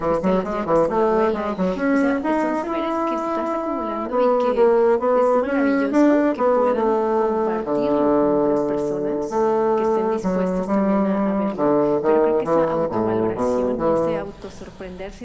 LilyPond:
\new Staff \with { instrumentName = "bassoon" } { \time 4/4 \tempo 4 = 135 e8 fis8 gis8 e8 a4 gis8 fis8 | cis'4 dis'4 e'2~ | e'4~ e'16 b4 ais4 b8.~ | b16 cis'4 d'4 b4 a8.~ |
a4~ a16 d2~ d8.~ | d4 a2 fis4 | g2 d4 dis4 | e4 a,4 b,4 e4 | }